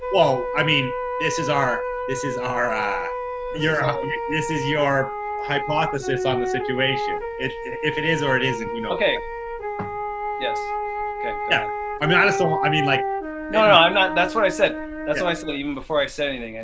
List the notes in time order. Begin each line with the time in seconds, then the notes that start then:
0.00 B4
3.58 A#4
4.76 G#4
5.99 F#4
6.59 G#4
7.20 A#4
9.59 G#4
12.02 G4
13.21 D#4